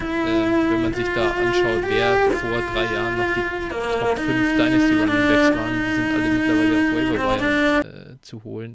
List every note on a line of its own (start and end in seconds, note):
0.00 0.92 E4
0.93 1.83 F4
1.83 2.29 G4
2.33 3.70 F4
3.70 4.16 A#3
4.16 5.07 D#4
5.07 5.53 D4
5.53 7.15 D#4
7.16 7.39 C4
7.39 7.82 D4